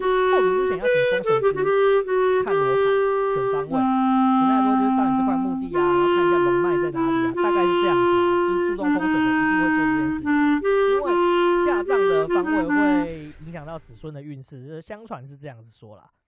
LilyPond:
\new Staff \with { instrumentName = "clarinet" } { \time 4/4 \tempo 4 = 147 fis'2 b'4 a'8 g'16 fis'16 | g'4 fis'4 g'2~ | g'4 c'2.~ | c'2 f'2~ |
f'4 e'4 f'2~ | f'4. d'8 dis'2~ | dis'4 d'4 g'4 f'4~ | f'4 g'4 f'8 dis'8 d'4 | }